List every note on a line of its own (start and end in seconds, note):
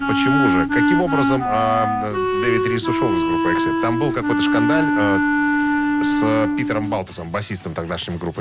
0.00 0.68 C#4
0.68 1.02 D4
1.03 1.38 C#4
1.38 2.07 B3
2.10 2.80 F#4
2.80 4.19 E4
4.19 6.98 D4